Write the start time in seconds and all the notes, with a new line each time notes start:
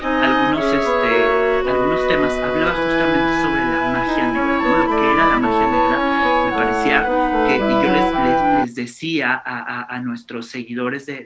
0.00 C4 D#4 D#5 G#5
0.53 C#4 G#4 C#5 E5
0.84 B3
1.08 A#3 F#4
1.62 B3 B4 D#5
2.17 B2
2.71 E3 E4 G#5
3.78 E4
4.06 D#4
4.33 C#4 C#5
4.59 B3 A5
4.86 A3 D5 B5
5.17 G#3
5.41 A3 C#5 A5
5.69 B3
5.96 C#4 G#5
6.22 B3
6.49 A3 F#5
7.03 B3 D#4 B4
7.31 A3
7.57 G3 E4 E5
7.83 F#3 F#5
8.09 E3 G5
8.38 D4